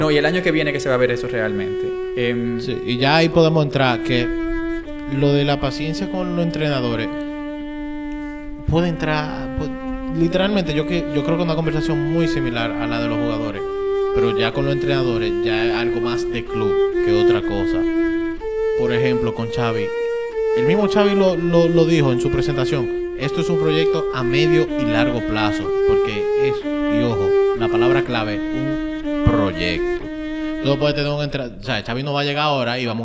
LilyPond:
\new Staff \with { instrumentName = "viola" } { \time 4/4 \tempo 4 = 62 fis'1 | e'4 d'2.~ | d'4 c'2 d'4 | e'4 d'4 g'4 f'4~ |
f'4 g'8 f'8 e'4 a'4 | ais'4 a'8 g'8 f'2 | g'4 f'8 d'8 dis'8 g'8 gis'8 d'8 | g'8 f'8 dis'4 d'8 dis'16 f'16 dis'4 | }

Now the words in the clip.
No y el año que viene que se va a ver eso realmente. Em, sí, y ya ahí podemos entrar que lo de la paciencia con los entrenadores puede entrar, literalmente yo que yo creo que una conversación muy similar a la de los jugadores, pero ya con los entrenadores ya es algo más de club que otra cosa. Por ejemplo, con Xavi, el mismo Xavi lo, lo, dijo en su presentación, esto es un proyecto a medio y largo plazo, porque es, y ojo, la palabra clave, un proyecto. Todo puede tener un entrenador, o sea, Xavi no va a llegar ahora y vamos